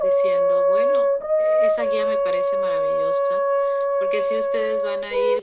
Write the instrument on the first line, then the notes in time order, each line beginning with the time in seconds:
horn
0.00 C#5
1.21 D#5
1.79 C#5
5.11 B4